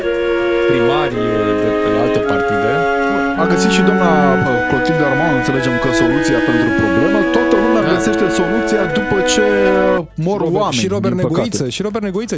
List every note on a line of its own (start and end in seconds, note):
0.00 1.11 A#3
0.00 1.12 F4
0.00 1.11 A#4
0.00 1.11 C#5
1.11 2.22 C4
1.11 2.23 D#4
1.11 3.33 G#4
1.11 2.24 D#5
2.23 3.34 C#4
2.23 4.46 C#4
2.23 3.35 F5
3.35 4.45 F#3
3.35 4.47 A4
3.35 5.55 F#5
4.45 5.55 B3
4.45 5.57 D#4
4.45 6.68 B4
5.55 6.10 E4
5.55 8.91 E4
5.55 7.77 G#5
6.13 6.68 D#4
6.68 7.23 C#4
6.68 8.87 C#5
7.23 7.78 B3
7.78 8.90 A3
7.78 9.98 F#5
8.87 9.98 B3
8.87 9.98 D#4
8.87 9.98 B4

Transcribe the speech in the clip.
primari uh, de pe la alte partide. Bun, a găsit și doamna Clotilde Arman, înțelegem că soluția pentru problemă. Toată lumea da. găsește soluția după ce uh, mor și Robert, oameni, și Robert Negoiță, Și Robert Negoiță